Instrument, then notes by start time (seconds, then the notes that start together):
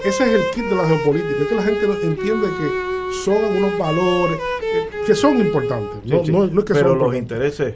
violin
0.00 C5
0.56 A#4
1.11 G#4
2.17 F#4
3.29 G#4
3.84 C#5
4.38 B4
4.60 A4
4.91 G#4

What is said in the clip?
Ese es el kit de la geopolítica. Es que la gente no entiende que son algunos valores eh, que son importantes. Sí, no, sí. no- no es que pero son los intereses.